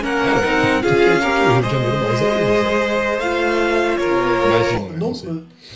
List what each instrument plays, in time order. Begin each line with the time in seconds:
0.00 cello A#3, viola C#4, violin A#4 F#5
0.43 cello C4, viola D#4
0.81 cello C#4, viola F4, violin G#4 F5
1.21 viola G4, violin A#4
1.62 cello G#3, viola G#4, violin C5 D#5
3.18 cello A3, viola F4, violin F5
3.97 cello A#3, violin A#4 C#5